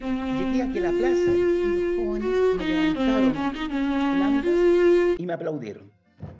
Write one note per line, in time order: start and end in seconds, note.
0.00 0.74 C4
0.74 2.20 F4
2.20 2.57 F#4
2.60 2.95 D#4
2.95 3.32 C4
3.34 3.53 C#4
3.54 3.69 D#4
3.69 4.42 C#4
4.42 5.16 F4